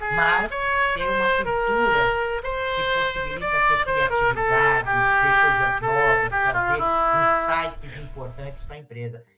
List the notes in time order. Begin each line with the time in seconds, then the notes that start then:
0.00 G#4
0.50 C#5
0.99 C5
1.45 A#4
2.43 C5
3.40 D5
3.86 C5
4.09 A#4
4.35 A4
4.85 G4
5.81 A4
6.31 G4
6.53 F4
6.78 E4